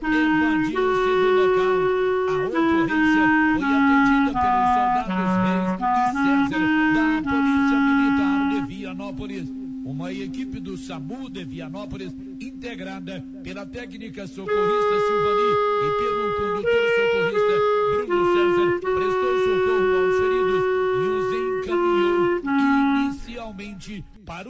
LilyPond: \new Staff \with { instrumentName = "clarinet" } { \time 4/4 \tempo 4 = 83 dis'4 fis'2~ fis'8 e'8 | dis'4 cis'4 b4 fis4 | b8 cis'8 dis'4 cis'2 | c'1~ |
c'1 | gis'2. ais'4 | gis'4 f'4 fis'2~ | fis'2 f'4 cis'4 | }